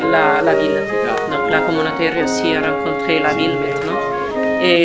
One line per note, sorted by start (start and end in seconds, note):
0.00 0.44 G#3
0.00 0.21 F4
0.00 0.87 C#5
0.00 0.43 F5
0.21 0.43 C#4
0.43 0.87 G3
0.43 0.86 A#4
0.43 1.31 D#5
0.87 1.29 G#3
0.87 1.09 G#4
0.87 1.10 C5
1.09 1.29 F#4
1.09 1.29 A#4
1.29 1.50 C#4
1.29 1.51 F4
1.29 1.72 G#4
1.29 1.74 F5
1.52 1.73 C4
1.52 1.72 D#4
1.72 2.16 A#3
1.72 2.16 C#4
1.72 2.15 A#4
1.72 2.60 F#5
2.17 2.61 C4
2.17 2.58 D#4
2.17 4.76 G#4
2.58 3.88 C#4
2.58 3.46 C#4
2.58 3.89 F5
3.46 3.88 C#3
3.88 4.31 C#4
3.88 4.29 F4
3.88 4.11 D#5
4.11 4.33 C#5
4.29 4.76 C4
4.29 4.72 D#4
4.29 4.76 D#5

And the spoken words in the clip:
la, la, ville. Donc la communauté réussit à rencontrer la ville maintenant. Et